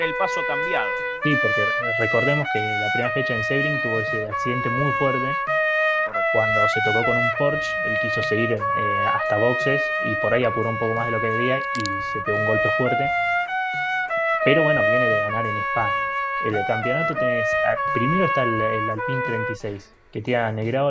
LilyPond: \new Staff \with { instrumentName = "trumpet" } { \time 4/4 \tempo 4 = 98 b'2 d''4 e''4 | fis''4 dis''2 cis''4~ | cis''4 dis''4 e''4 fis''8 e''8 | dis''2 cis''4 dis''4~ |
dis''4 cis''2. | dis''4 f''4 fis''4 e''8 dis''8~ | dis''4 cis''2 fis''8 e''8 | dis''4 cis''2 b'4 | }